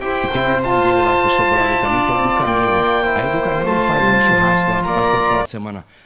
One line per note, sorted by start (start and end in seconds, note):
0.00 0.31 E4
0.00 0.31 G4
0.00 1.83 C5
0.00 0.61 G5
0.33 0.63 C4
0.33 0.64 E4
0.63 1.54 F4
0.63 3.04 F4
0.63 2.45 A5
1.54 1.84 E4
1.83 2.13 D4
1.83 3.02 D5
2.13 2.43 C4
2.44 3.64 A#3
2.44 3.66 G5
3.02 3.64 E4
3.02 4.84 C5
3.64 3.95 A3
3.64 5.46 F4
3.64 4.83 A5
3.97 4.27 G3
4.27 4.85 F3
4.83 5.46 A#3
4.83 5.46 D5
4.83 5.43 A#5